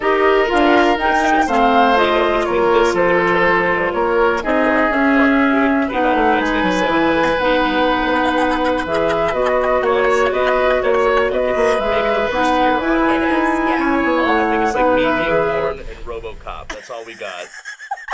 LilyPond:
<<
  \new Staff \with { instrumentName = "flute" } { \time 4/4 \tempo 4 = 122 dis''4 f''4 g''4 f''4 | dis''4 cis''4 c''2 | cis''4 dis''4 e''2 | fis''4 gis''2 fis''4~ |
fis''2 e''4 dis''4 | cis''4 dis''4 cis''4 dis''4 | e''4 fis''4 gis''2~ | gis''4 fis''4. e''4. | }
  \new Staff \with { instrumentName = "oboe" } { \time 4/4 ais'2. c''4~ | c''4 ais'4 a'2 | ais'4 gis'2. | b'1~ |
b'1 | cis''4 b'4 cis''4 b'4~ | b'1 | cis''2 b'2 | }
  \new Staff \with { instrumentName = "clarinet" } { \time 4/4 g'4 f'4 dis'4 c'4 | f'1~ | f'4 dis'4 cis'2 | dis'2 e'4 dis'4~ |
dis'2 gis'4 fis'4~ | fis'1 | gis'4 dis'4 e'2~ | e'2 dis'4 gis'4 | }
  \new Staff \with { instrumentName = "bassoon" } { \time 4/4 dis'4 d'4 dis'4 a4~ | a4 ais4 f2 | ais4 c'4 cis'2 | b8 a8 gis8 fis8 e4 b4~ |
b2 e4 b4 | ais4 b4 ais4 b8 ais8 | gis4 b4 e'4 dis'4 | cis'8 b8 a4 b4 e4 | }
>>